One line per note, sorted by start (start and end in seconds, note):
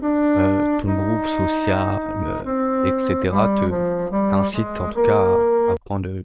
0.00 0.82 D4
0.86 2.44 D#4
2.44 3.26 C4
3.31 3.69 G3
3.69 4.10 F3
4.10 4.51 G3
4.52 4.93 G#3
4.94 5.76 A#3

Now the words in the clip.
ton groupe social, etc., te t'incite en tout cas à, prendre